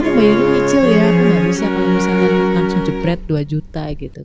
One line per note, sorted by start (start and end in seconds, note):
0.00 0.80 C#3
0.00 0.79 G#3
0.00 0.77 F4
0.00 1.57 C#5
0.80 1.55 F3
0.80 3.12 C#4
0.80 1.58 G#4
1.55 3.08 F#3
1.55 3.11 F#4
1.55 3.14 A#4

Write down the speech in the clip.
aku bayarnya nyicil ya aku nggak bisa kalau misalkan langsung jebret 2 juta gitu